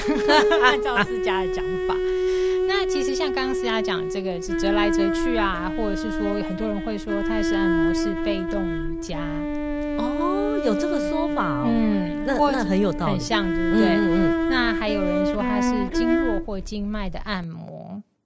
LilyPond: \new Staff \with { instrumentName = "viola" } { \time 4/4 \tempo 4 = 117 gis'2 fis'2~ | fis'1~ | fis'8. e'2 dis'4~ dis'16~ | dis'4.~ dis'16 e'2~ e'16~ |
e'4.~ e'16 d'2~ d'16~ | d'1~ | d'2 e'2~ | e'4 d'4 b4 e'4 | }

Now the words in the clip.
但按照思佳的讲法，那其实像刚刚思佳讲，这个是折来折去啊，或者是说很多人会说泰式按摩是被动瑜伽。哦，有这个说法哦，嗯，那那很有道理，很像，对不对？嗯嗯，嗯。那还有人说它是经络或经脉的按摩，